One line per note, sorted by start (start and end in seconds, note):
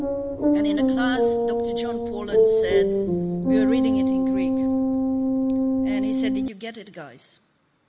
0.00 0.38 C#4
0.41 0.77 D4
0.77 1.14 C4
1.14 2.28 A#3
2.30 2.68 A3
2.69 3.06 G3
3.06 3.44 F3
3.44 6.48 C4